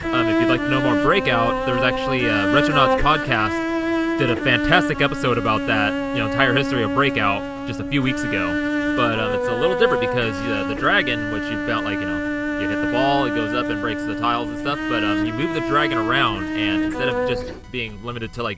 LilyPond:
\new Staff \with { instrumentName = "cello" } { \time 4/4 \tempo 4 = 110 e'4 d'4 c'2 | d'4 c'8 d'8 e'2 | d'4 cis'2.~ | cis'2~ cis'8. d'4~ d'16~ |
d'8. b2 cis'4 d'16~ | d'1~ | d'2. dis'4 | e'2 dis'4 b4 | }